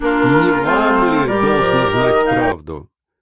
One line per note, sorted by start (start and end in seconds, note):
0.00 0.64 A#3
0.00 0.63 D4
0.00 1.26 F4
0.00 0.64 A#4
0.63 1.27 A3
0.63 1.27 C4
0.63 1.27 C5
1.26 1.58 G3
1.26 2.23 G4
1.26 2.52 A#4
1.26 1.91 D5
1.58 1.90 F3
1.91 2.52 D#3
1.91 2.25 D#5
2.23 2.52 D#4
2.23 2.39 F5
2.39 2.52 G5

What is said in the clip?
«Не вам ли должно знать правду?